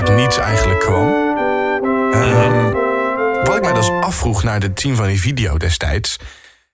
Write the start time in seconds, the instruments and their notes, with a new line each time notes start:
0.00 tuba B3, trombone F#4, horn B4, trumpet D5
0.45 tuba C#4, trombone E4, horn A4, trumpet E5
0.90 trombone D4, tuba D4, trumpet F#5
1.35 tuba B3, horn G4, trumpet G5
1.80 tuba C4, trombone C4, trumpet E5
2.29 tuba B3, trombone D4, trumpet D5
2.71 tuba A#3, trombone C4, trumpet E5
3.17 tuba A3, horn C5, trumpet F5
3.42 tuba G3
3.60 tuba F3, trombone F4, trumpet A5